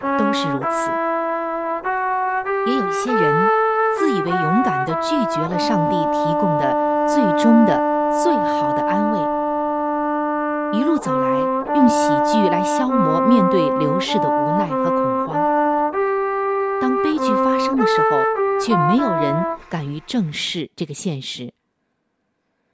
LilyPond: \new Staff \with { instrumentName = "trombone" } { \time 4/4 \tempo 4 = 98 cis'4 e'2 fis'4 | g'4 a'4. g'8 fis'4 | e'4 d'2.~ | d'1~ |
d'2 c'4 d'4~ | d'4 c'2 d'4 | c'4 d'4 g'2 | c'4 a'4 g'8 f'8 e'4 | }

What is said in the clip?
都是如此。也有一些人自以为勇敢的拒绝了上帝提供的最终的最好的安慰，一路走来，用喜剧来消磨面对流逝的无奈和恐慌。当悲剧发生的时候，却没有人敢于正视这个现实。